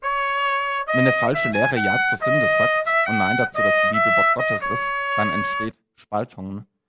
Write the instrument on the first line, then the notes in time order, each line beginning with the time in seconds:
trumpet
0.02 C#5
0.86 D#5
1.34 E5
1.52 G#5
1.75 F#5
2.20 D#5
2.85 E5
3.06 F#5
3.54 D#5
3.93 E5
4.38 D#5
4.60 C#5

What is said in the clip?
wenn eine falsche Lehre Ja zur Sünde sagt und Nein dazu, dass die Bibel Wort Gottes ist, dann entsteht Spaltungen